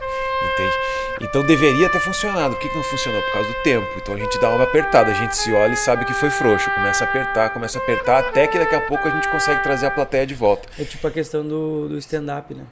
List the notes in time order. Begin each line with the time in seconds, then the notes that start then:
0.00 C5
1.21 D5
2.38 C5
4.19 B4
4.77 G4
5.36 G#4
5.93 G4
7.73 C5
8.03 B4
8.31 A4
8.93 G4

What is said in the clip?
Entende? Então deveria ter funcionado. Por que, que não funcionou? Por causa do tempo. Então a gente dá uma apertada, a gente se olha e sabe que foi frouxo. Começa a apertar, começa a apertar, até que daqui a pouco a gente consegue trazer a plateia de volta. É tipo a questão do, do stand-up, né?